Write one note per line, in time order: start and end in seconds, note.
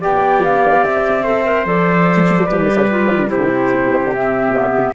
0.00 0.85 B3
0.00 1.23 G4
0.00 1.23 D5
0.00 0.43 G5
0.43 0.83 F5
0.83 1.65 C4
0.83 1.66 E5
1.23 1.44 A4
1.23 2.46 C5
1.45 1.65 A#4
1.65 2.47 F3
1.65 2.48 A4
1.65 3.30 D5
2.46 3.29 G3
2.46 2.90 G4
2.46 3.28 B4
2.90 3.26 F4
3.26 4.92 C3
3.26 4.09 E4
3.26 4.92 G4
3.26 4.13 C5
4.14 4.52 C4
4.14 4.92 E5
4.52 4.92 B3